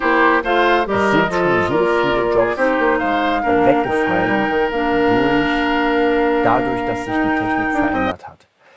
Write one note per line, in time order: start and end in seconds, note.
0.00 0.43 A#3
0.00 0.42 E4
0.00 0.43 G4
0.00 0.43 C5
0.43 0.86 A3
0.43 0.85 F4
0.43 0.86 C5
0.43 0.86 F5
0.85 1.28 G3
0.85 1.28 G4
0.85 1.30 A#4
0.85 1.71 D#5
1.28 1.71 F3
1.28 2.57 F4
1.28 1.70 A4
1.70 2.56 A#3
1.70 2.34 A#4
1.70 2.57 D5
2.38 2.56 G#4
2.56 2.77 C4
2.56 3.43 D#4
2.56 2.98 G4
2.56 2.98 C5
2.78 3.00 A#3
2.98 3.44 G#3
2.98 3.41 C5
2.98 3.83 F5
3.42 3.86 A#3
3.42 3.86 D4
3.42 7.92 A#4
3.83 4.07 D#3
3.83 4.72 D#4
3.83 4.69 G5
4.07 4.27 F3
4.27 4.48 G3
4.49 4.70 D#3
4.71 7.06 A#3
4.71 7.08 D4
4.71 7.06 F5
7.06 7.70 D#4
7.06 8.12 D#4
7.06 8.12 G5
7.73 7.91 D4
7.91 8.12 C4
7.91 8.12 D#5